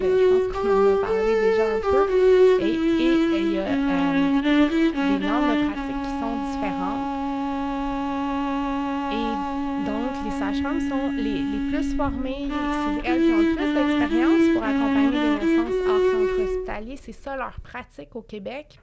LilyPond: \new Staff \with { instrumentName = "viola" } { \time 4/4 \tempo 4 = 115 fis'4 g'4 a'4. g'8 | fis'4 e'2 cis'4~ | cis'8 d'8 e'8 cis'8 d'4 cis'4~ | cis'1~ |
cis'1~ | cis'1 | d'4 e'4 d'4 e'4 | cis'4 d'8 e'8 fis'2 | }